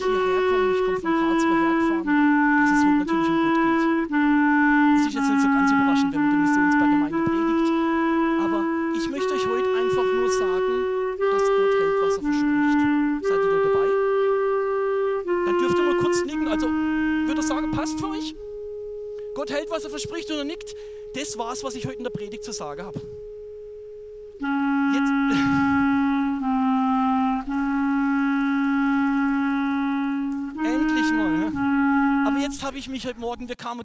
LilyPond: \new Staff \with { instrumentName = "clarinet" } { \time 4/4 \tempo 4 = 59 fis'4 e'4 d'4 e'4 | d'4 cis'4 d'4 e'4~ | e'4 fis'2 g'4 | d'4 g'2 f'4 |
dis'2 gis'2~ | gis'1 | cis'2 c'4 cis'4~ | cis'2 dis'4 cis'4 | }